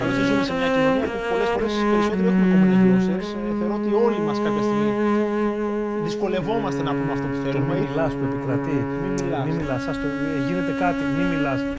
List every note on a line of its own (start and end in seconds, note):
0.00 0.47 C#4
0.47 1.01 C4
1.05 1.59 A#3
1.59 2.11 G#3
2.11 3.19 F#3
3.19 6.40 G#3
6.40 9.61 C#3
9.62 11.77 C#4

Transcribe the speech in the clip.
Άλλωστε, ζούμε σε μια κοινωνία που πολλές φορές περισσότεροι έχουμε κομμένες γλώσσες. Ε, θεωρώ ότι όλοι μας κάποια στιγμή δυσκολευόμαστε να πούμε αυτό που θέλουμε. Το μη μιλάς που επικρατεί. Μη μιλάς. Μη μιλάς, ε, γίνεται κάτι, μη μιλάς.